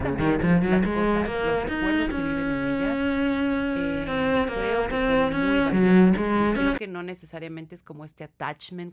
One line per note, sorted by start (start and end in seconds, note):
0.00 0.19 C#3
0.19 0.39 D#3
0.42 0.62 F3
0.62 0.83 F#3
0.84 1.25 G#3
1.25 1.67 A#3
1.68 2.09 D#4
2.10 4.07 C#4
4.07 4.48 C4
4.48 4.89 A#3
4.90 5.32 C4
5.32 5.72 C#4
5.72 6.13 F#3
6.16 6.55 G#3
6.55 6.76 C#4